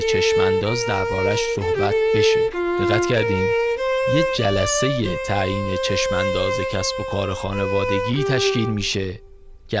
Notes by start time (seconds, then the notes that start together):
0.00 A4
0.64 A#4
1.61 A4
1.74 G4
1.88 A4
2.53 F4
3.14 A#4
3.77 C5
4.38 D5
5.03 C5
7.51 B4
8.15 G4